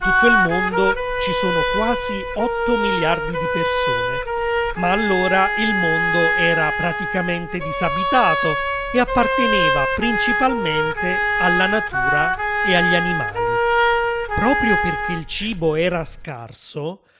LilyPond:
\new Staff \with { instrumentName = "oboe" } { \time 4/4 \tempo 4 = 126 fis'4 gis'8 ais'8 b'2~ | b'4 ais'2 b'4~ | b'4 ais'4 gis'2~ | gis'1 |
cis''2. c''4~ | c''4 gis'4 ais'4 gis'4~ | gis'4 fis'4 gis'2 | ais'2 gis'2 | }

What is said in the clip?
tutto il mondo ci sono quasi 8 miliardi di persone, ma allora il mondo era praticamente disabitato e apparteneva principalmente alla natura e agli animali. Proprio perché il cibo era scarso,